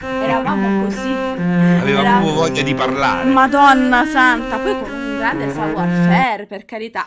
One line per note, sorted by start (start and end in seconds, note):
0.02 0.45 C4
0.45 0.91 G3
0.95 1.37 C4
1.37 1.82 F3
1.82 2.28 G3
2.30 2.99 C3
2.99 3.46 C4
3.47 3.92 D4
3.92 4.37 D#4
4.37 4.83 C4
4.88 5.32 C#4
5.32 5.54 C#3
5.54 5.76 D#3
5.76 6.22 F3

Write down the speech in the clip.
Eravamo così. Aveva Era- proprio voglia di parlare. Madonna santa, poi con un grande savoir-faire, per carità.